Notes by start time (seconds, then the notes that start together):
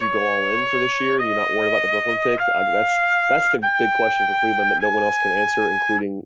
0.00 C#5
1.18 D#5
2.38 F5
3.61 G5
4.80 G#5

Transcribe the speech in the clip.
you go all in for this year and you're not worried about the Brooklyn pick, like that's that's the big question for Cleveland that no one else can answer, including